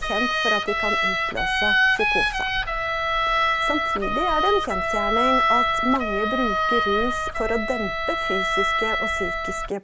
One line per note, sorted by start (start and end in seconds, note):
0.01 0.66 D#5
0.66 1.32 E5
1.36 1.98 F#5
1.98 2.32 G#5
2.32 2.65 F#5
2.66 3.99 E5
4.00 4.67 D#5
4.69 5.99 E5
5.99 7.32 D#5
7.34 9.67 E5